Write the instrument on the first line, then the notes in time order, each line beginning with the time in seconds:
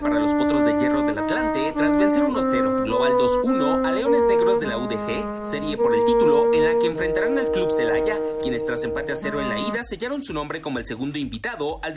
bassoon
0.00 D4
1.15 D#4
1.73 D4
2.32 C4
2.87 B3
3.44 C4
4.04 A#3
4.61 G#3
5.76 A#3
6.92 D#3
9.21 G#3